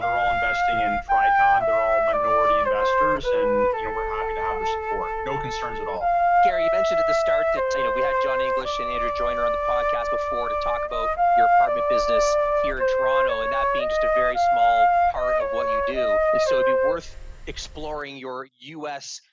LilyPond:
\new Staff \with { instrumentName = "flute" } { \time 4/4 \tempo 4 = 113 f''2 g''4 e''4 | d''4 c''4 b'4 a'4~ | a'2.~ a'16 f''8.~ | f''16 e''2 c''4.~ c''16~ |
c''16 d''2.~ d''8.~ | d''8 dis''8 f''4 d''2 | c''4 cis''4 dis''4 f''4~ | f''8 dis''8 cis''4 dis''4 c''4 | }